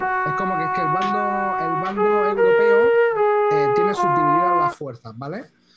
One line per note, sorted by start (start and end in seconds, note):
0.00 1.95 F#4
1.96 2.35 G#4
2.36 3.15 A#4
3.15 3.94 G#4
3.96 4.73 F4